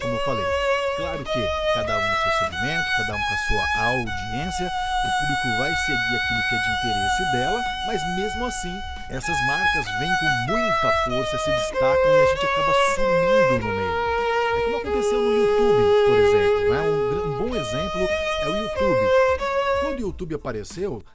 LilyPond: \new Staff \with { instrumentName = "violin" } { \time 4/4 \tempo 4 = 96 cis''2 dis''4 e''4 | fis''4 gis''4. fis''4.~ | fis''1~ | fis''2~ fis''8. gis''4 fis''16~ |
fis''8. e''4 dis''4 c''4 cis''16~ | cis''8. c''4 ais'2 gis'16~ | gis'1 | dis''2 c''4 cis''4 | }